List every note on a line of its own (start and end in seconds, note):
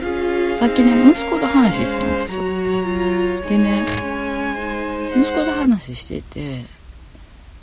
0.00 0.58 C#4
0.00 0.58 F4
0.00 1.15 G#4
0.00 2.26 F5
0.58 1.15 C4
0.58 1.15 D#4
1.15 1.69 A#3
1.15 2.28 C#4
1.15 1.71 A#4
1.69 2.26 G#3
1.69 2.28 C5
2.27 3.41 F#3
2.27 2.83 F#4
2.27 4.54 C#5
2.27 3.40 A#5
2.83 3.40 F4
3.41 5.67 G#3
3.41 4.00 D#4
3.41 5.10 G#5
4.01 4.57 C#4
4.54 5.67 D#4
4.54 5.67 C5
5.10 5.67 F#5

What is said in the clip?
さっきね息子と話してたんですよ。でね息子と話してて